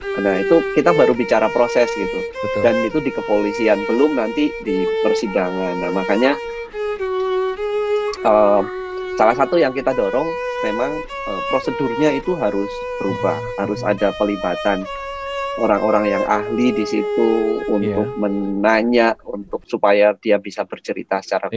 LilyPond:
\new Staff \with { instrumentName = "violin" } { \time 4/4 \tempo 4 = 103 g'4. a'8 ais'2 | c''4 ais'2. | a'4 ais'2~ ais'8 gis'8 | fis'4 gis'4 fis'2~ |
fis'4 b'2 cis''4 | ais'4 b'2. | dis''4. cis''4. c''4 | gis'1 | }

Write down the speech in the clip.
nah itu kita baru bicara proses gitu, Betul. dan itu di kepolisian belum nanti di persidangan. Nah makanya uh, salah satu yang kita dorong memang uh, prosedurnya itu harus berubah, harus ada pelibatan orang-orang yang ahli di situ untuk yeah. menanya untuk supaya dia bisa bercerita secara yeah.